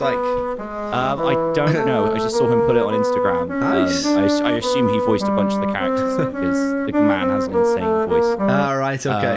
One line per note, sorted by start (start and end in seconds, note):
0.00 0.56 B3
0.58 1.15 G#3
1.15 1.73 E3
1.75 2.31 A3
2.31 2.88 A#3
2.88 3.46 B3
3.48 4.02 C#4
4.02 4.59 D4
4.61 5.19 B3
5.19 5.76 G3
5.78 6.32 C4
6.32 6.89 C#4
6.92 7.19 D4
7.19 7.47 C4
7.52 7.79 A#3
7.79 8.08 A3
8.08 8.37 A#3
8.38 8.66 G3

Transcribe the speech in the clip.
Like, Um, I don't know. I just saw him put it on Instagram. Nice. Um, I, I assume he voiced a bunch of the characters because the man has an insane voice. all right, okay.